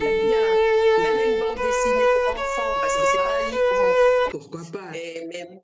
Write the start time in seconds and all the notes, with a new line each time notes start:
0.00 A4
1.57 B4
2.36 C#5
3.52 B4